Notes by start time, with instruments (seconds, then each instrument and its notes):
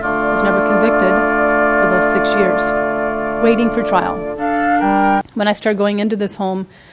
0.00 bassoon D3, clarinet A3, oboe F4, flute D5
4.35 clarinet D4, oboe A4, flute F5
4.79 bassoon G3, oboe A#4, flute G5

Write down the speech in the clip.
He was never convicted for those six years, waiting for trial. When I started going into this home,